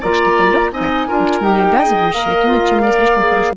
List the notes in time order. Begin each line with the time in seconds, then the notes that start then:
0.00 A#3 F4 D5 A#5
0.71 C4 D#4 D#5 G#5
1.07 D4 F4 A#4
1.40 D#4 G4 G5
1.77 G#4 D#5
2.13 A#3 A#4 F5
2.47 F4
2.82 A#4 D5
3.19 G#4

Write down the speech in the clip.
как что-то легкое, ни к чему не обязывающее, и то, над чем не слишком хорошо